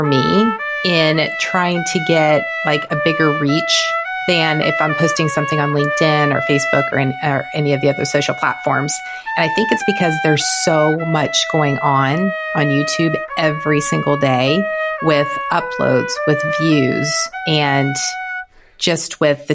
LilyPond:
\new Staff \with { instrumentName = "trumpet" } { \time 4/4 \tempo 4 = 104 a'4 d''4 e''4 fis''4 | e''4 d''4 e''4 fis''4 | e''8 d''8 cis''4 d''4 e''4 | fis''1 |
a''4 g''4 fis''4 e''4~ | e''4 dis''2 cis''4~ | cis''4 dis''4 cis''4 b'4 | d''4 e''4 fis''2 | }